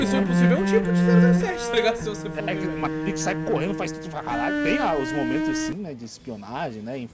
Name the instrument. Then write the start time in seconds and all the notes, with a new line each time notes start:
cello
0.00 G3
0.26 F3
0.56 G3
0.83 F3
1.41 A#3
2.00 D#3
4.30 D4
4.87 D#4